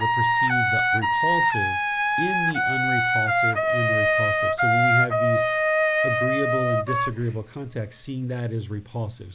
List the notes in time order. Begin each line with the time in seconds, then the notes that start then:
0.00 A#5
0.49 F#5
1.01 A#5
1.51 G#5
2.54 F#5
3.28 F5
3.55 D#5
4.58 F5
5.10 D#5
6.86 C#5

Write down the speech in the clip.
to perceive the repulsive in the unrepulsive in the repulsive. So when we have these agreeable and disagreeable contacts, seeing that as repulsive.